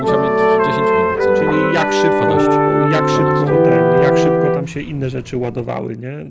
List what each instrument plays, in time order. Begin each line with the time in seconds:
0.00 tuba F#3, trombone A3, horn A4
0.07 trumpet D5
0.59 trumpet C5
1.16 tuba G3, trombone B3, trumpet B4
1.50 trombone C4
1.74 trombone D4, horn G4
2.33 tuba D3, trumpet A4
2.90 trombone C4, horn F#4
3.46 tuba E3, trombone B3, horn E4, trumpet G4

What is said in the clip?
musiał mieć 10 minut co najmniej. Czyli jak szybko, 12. jak 12. szybko ten, jak szybko tam się inne rzeczy ładowały, nie?